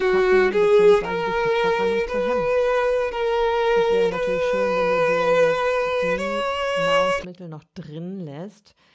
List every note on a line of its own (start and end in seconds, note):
0.00 0.51 F#4
0.52 1.03 G#4
1.03 2.07 A#4
2.07 3.11 B4
3.11 4.11 A#4
4.11 6.17 B4
6.17 7.21 C#5